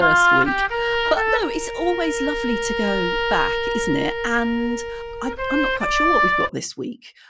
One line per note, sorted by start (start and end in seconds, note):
0.00 0.45 F4
0.45 0.68 G4
0.70 1.16 A#4
1.16 1.39 A4
1.41 5.36 A#4
5.37 5.80 C5
5.80 6.49 D5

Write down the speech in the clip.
first week. But no, it's always lovely to go back, isn't it? And I, I'm not quite sure what we've got this week,